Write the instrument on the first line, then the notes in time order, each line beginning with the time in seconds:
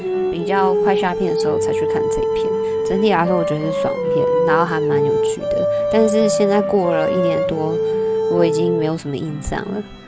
horn
0.00 F#4
0.36 G#4
1.09 A4
3.23 D5
3.59 C#5
3.94 B4
4.66 A4
5.39 D5
6.81 C#5
7.53 A4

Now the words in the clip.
比较快下片的时候才去看这一片。整体来说，我觉得是爽片，然后还蛮有趣的。但是现在过了一年多，我已经没有什么印象了。